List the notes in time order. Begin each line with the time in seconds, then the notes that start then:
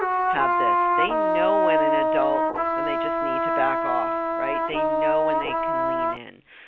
0.00 F#4
0.38 F4
1.09 D#4
2.56 E4
4.73 D#4
5.46 E4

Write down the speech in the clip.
have this. They know when an adult when they just need to back off, right? They know when they can lean in.